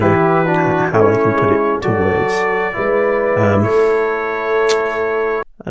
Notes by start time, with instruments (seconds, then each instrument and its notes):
0.00 tuba E3, trombone E4, horn G4, trumpet B4
0.45 trombone D4, horn F#4
0.90 tuba A3, trombone C#4, horn E4, trumpet C#5
1.33 tuba G#3
1.80 tuba F#3, trombone F#4, horn A4, trumpet D5
2.72 tuba G#3, trombone E4, horn B4
3.62 tuba A3, horn A4, trumpet C#5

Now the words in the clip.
know how I can put it to words. Um, I